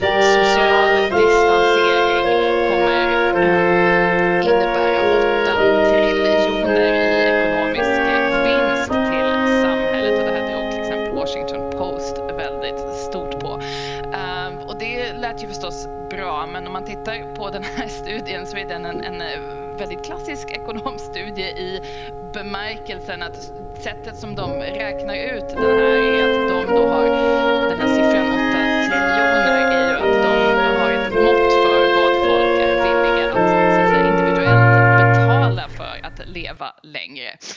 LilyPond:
<<
  \new Staff \with { instrumentName = "clarinet" } { \time 4/4 \tempo 4 = 54 d''8 dis''8 f''4 cis''4 c''4 | cis''4 dis''4 c''4 cis''4 | dis''2 f''2~ | f''1~ |
f''1~ | f''1~ | f''4 dis''4 f''4 dis''8 cis''8 | c''4 cis''4 c''8 ais'4. | }
  \new Staff \with { instrumentName = "oboe" } { \time 4/4 ais'4 c''4. ais'8 a'4 | ais'2 gis'4 g'8 f'8 | dis'4 gis'2.~ | gis'1~ |
gis'1~ | gis'2. c''4 | ais'4. gis'4. ais'4 | c''4. ais'8 a'4 f'4 | }
  \new Staff \with { instrumentName = "horn" } { \time 4/4 g'4 f'2.~ | f'4 dis'2 cis'4 | c'2 cis'2~ | cis'1~ |
cis'1~ | cis'2. c'4 | cis'4 dis'4 cis'8 c'8 ais4 | f'2 dis'8 cis'4. | }
  \new Staff \with { instrumentName = "tuba" } { \time 4/4 g4 a4 ais4 f4 | ais8 gis8 g4 gis4 ais4 | c'4 gis4 cis'2 | cis1~ |
cis1~ | cis2 cis'4 a4 | ais4 c'4 cis'4 g4 | a4 ais4 f4 ais,4 | }
>>